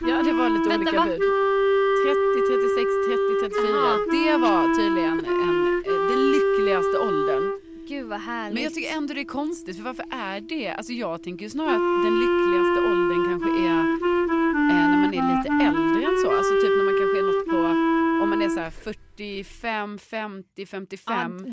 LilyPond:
\new Staff \with { instrumentName = "clarinet" } { \time 4/4 \tempo 4 = 103 e'2 g'2~ | g'2 gis'4 e'4~ | e'4 f'4 g'2~ | g'4 e'2.~ |
e'1 | f'2. e'4 | f'8 e'8 d'4 c'8 d'8 e'8 fis'8 | g'2 e'2 | }